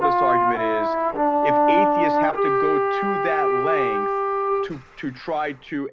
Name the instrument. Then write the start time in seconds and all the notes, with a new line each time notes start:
trombone
0.00 F4
0.55 E4
1.15 D4
2.34 G4